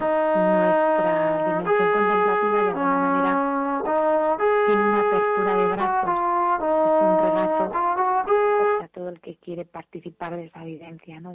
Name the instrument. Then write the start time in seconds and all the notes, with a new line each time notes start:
trombone
0.00 D#4
1.66 G#4
2.74 C#4
3.86 D#4
4.38 G#4
5.79 F#4
6.06 F4
6.60 D#4
7.73 F4
7.96 F#4
8.26 G#4